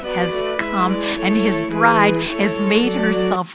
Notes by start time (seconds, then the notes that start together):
0.00 B3 F#4 B4 D5
0.31 A3
0.57 G#3 E4 E5
0.89 D5
1.16 A3 A4 C#5
1.69 E3 G#4 B4
2.27 A3 A4 C#5
2.56 G#3
2.82 F#3 F#4 D5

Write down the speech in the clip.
has come, and his bride has made herself